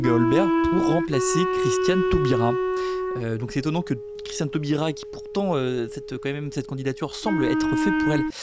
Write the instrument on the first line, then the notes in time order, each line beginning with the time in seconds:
clarinet
0.00 E4
1.09 F#4
3.23 G#4
7.23 D#4